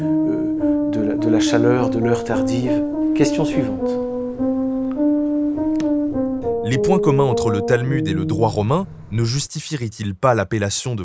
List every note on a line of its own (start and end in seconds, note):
0.00 0.58 D#4
0.59 1.17 D4
1.17 1.46 D#4
1.46 1.75 D4
1.77 2.01 C4
2.01 2.30 A#3
2.32 2.61 C4
2.66 2.92 D4
2.92 3.21 D#4
3.22 3.51 D4
3.52 3.78 C4
3.78 4.36 B3
4.38 4.96 C4
4.96 5.54 D4
5.56 5.82 D#4
5.82 6.11 D4
6.13 6.42 C4
6.42 6.71 A#3
6.72 7.27 G#3
7.27 7.85 A#3
7.85 8.44 D#3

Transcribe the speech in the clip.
euh, de, la, chaleur, de l'heure tardive. Question suivante. Les points communs entre le Talmud et le droit romain ne justifieraient-ils pas l'appellation de